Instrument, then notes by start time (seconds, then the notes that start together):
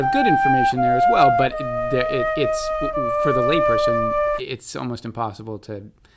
flute
0.00 G5
0.75 F5
1.49 D#5
2.92 D5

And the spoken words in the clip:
of good information there as well but it, it, it's for the layperson it's almost impossible to